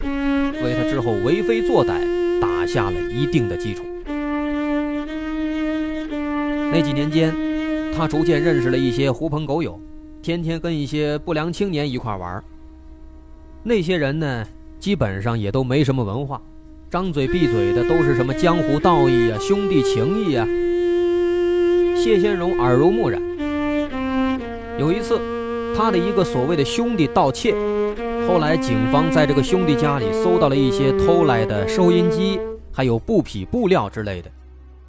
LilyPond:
\new Staff \with { instrumentName = "viola" } { \time 4/4 \tempo 4 = 59 cis'8 dis'8 f'2. | d'4 dis'4 d'4 dis'4 | f'4 dis'2.~ | dis'1~ |
dis'4 f'4 dis'8 f'8 g'4 | f'2. d'8 c'8 | ais2. gis8 ais8 | c'4 ais8 a8 g4 a4 | }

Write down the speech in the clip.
为他之后为非作歹打下了一定的基础。那几年间，他逐渐认识了一些狐朋狗友。天天跟一些不良青年一块玩那些人呢，基本上也都没什么文化，张嘴闭嘴的都是什么江湖道义呀、兄弟情谊呀。谢先荣耳濡目染。有一次，他的一个所谓的兄弟盗窃，后来警方在这个兄弟家里搜到了一些偷来的收音机，还有布匹、布料之类的。